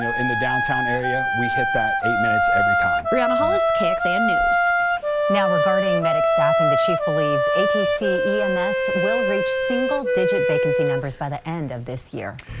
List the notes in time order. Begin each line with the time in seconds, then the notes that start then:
0.00 G#5
1.01 G5
2.01 F5
3.03 E5
3.99 F5
5.01 D5
6.01 E5
6.99 D5
8.00 C5
10.03 B4